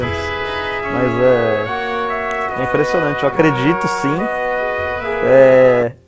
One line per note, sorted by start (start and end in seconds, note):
0.00 0.40 E4
0.00 1.68 G#4
0.00 0.82 B4
0.00 1.65 E5
0.44 0.82 D#4
0.82 1.24 C#4
0.82 2.50 C#5
1.25 1.66 B3
1.65 2.49 A#3
1.65 5.01 F#4
1.65 2.07 F#5
2.09 2.50 E5
2.49 3.33 B3
2.49 3.34 B4
2.49 3.33 D#5
3.34 4.16 F#3
3.34 4.17 A#4
3.34 4.17 C#5
4.16 4.99 B3
4.16 5.83 B4
4.16 5.00 D#5
4.99 5.39 A#3
4.99 5.83 G#4
4.99 5.83 E5
5.39 5.81 G#3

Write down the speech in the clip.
antes. Mas é, é impressionante, eu acredito sim. É,